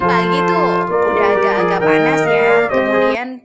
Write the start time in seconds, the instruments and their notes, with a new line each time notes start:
0.00 tuba F3, trombone F4, horn A4, trumpet C5
0.89 tuba A#3, horn A#4, trumpet D5
1.13 tuba G#3
1.34 tuba G3, trombone G4
1.56 tuba F3, trombone G#4
1.79 tuba D#3, trombone A#4, horn D#5, trumpet G5
2.22 tuba A#3, trumpet F5
2.48 horn D5
2.69 tuba C4, trombone G4, horn C5, trumpet D#5
2.91 trombone G#4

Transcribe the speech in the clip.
pagi tuh udah agak-agak panas ya. Kemudian